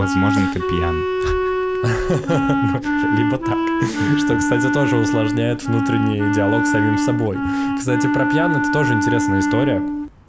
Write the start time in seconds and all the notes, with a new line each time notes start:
0.00 C#4
0.57 F#4
2.23 C#4
2.81 D4
3.39 E4
3.91 D4
5.60 C#4
6.16 D4
7.30 C#4
7.84 D4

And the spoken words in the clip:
Возможно, ты пьян. Ну, либо так. Что, кстати, тоже усложняет внутренний диалог с самим собой. Кстати, про пьян это тоже интересная история.